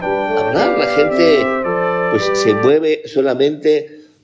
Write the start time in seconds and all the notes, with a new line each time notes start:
0.00 G3 D4 B4 G5
0.27 A3 C#5
0.54 B3 G4 D5 F5
1.10 C4 E5
1.34 C5
1.63 F3 A4 D5
2.18 G3 G4 B4
2.44 A4